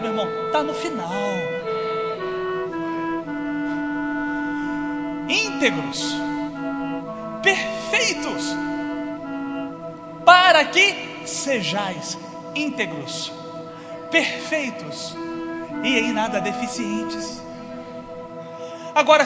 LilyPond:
\new Staff \with { instrumentName = "clarinet" } { \time 4/4 \tempo 4 = 111 a'2 b'4 a'4 | fis'4 e'4 d'2~ | d'2 cis'4 d'4 | cis'4 a2 d'4~ |
d'4 cis'4 d'2~ | d'1~ | d'1 | e'4 d'4 b4 e'4 | }